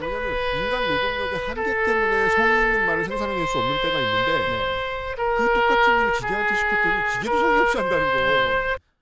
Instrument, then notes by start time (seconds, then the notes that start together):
oboe
0.00 B4
1.56 A4
3.09 C5
5.17 A#4
6.22 G#4
7.26 A#4
7.76 C5